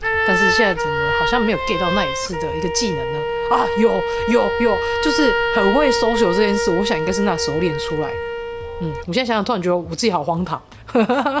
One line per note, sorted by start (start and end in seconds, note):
0.02 0.76 A4
0.76 1.51 A#4
1.51 2.28 C5
2.31 9.04 A#4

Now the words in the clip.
但是现在怎么好像没有 get 到那一世的一个技能呢？啊，有有有，就是很会 social 这件事，我想应该是那时候练出来。嗯，我现在想想，突然觉得我自己好荒唐。